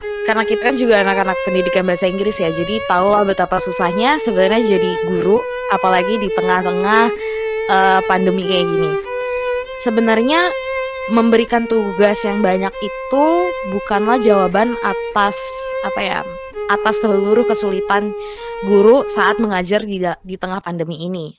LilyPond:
\new Staff \with { instrumentName = "violin" } { \time 4/4 \tempo 4 = 98 gis'4. ais'8 c''4 cis''4~ | cis''4.~ cis''16 b'4 a'4~ a'16~ | a'8. b'4. a'8 gis'4 a'16~ | a'4.~ a'16 g'4 b'4 c''16~ |
c''2~ c''8. ais'4~ ais'16~ | ais'8. c''2 gis'4 ais'16~ | ais'8. c''2~ c''16 gis'4~ | gis'2 ais'4 gis'4 | }